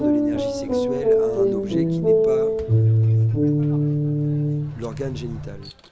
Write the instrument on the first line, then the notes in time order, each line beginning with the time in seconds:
tuba
0.00 D4
0.34 C#4
0.69 B3
1.02 A3
1.35 G3
1.70 E3
2.02 A3
2.68 A2
3.33 D3